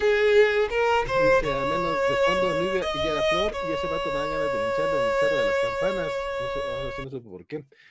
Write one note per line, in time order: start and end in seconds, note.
0.00 0.69 G#4
0.70 1.05 A#4
1.07 1.42 C5
1.43 2.81 C#5
2.81 3.52 D#5
3.52 7.04 C#5